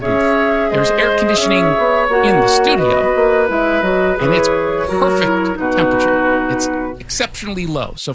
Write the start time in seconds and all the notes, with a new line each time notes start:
0.00 C#4 G#4 C#5 E5
0.69 G#3 C5 D#5
1.36 C#4 C#5 E5
1.78 B3
2.08 A#3 F#4 F#5
2.77 B3 B4 D#5
3.15 A#3
3.48 G#3 E4 E5
3.81 F#3 F#4 D#5
4.16 E3 G#4 C#5
4.87 F#3 F#4 A#4
5.22 E4
5.54 B2 D#4 F#4 B4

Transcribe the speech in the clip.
booth. There's air conditioning in the studio, and it's perfect temperature. It's exceptionally low. So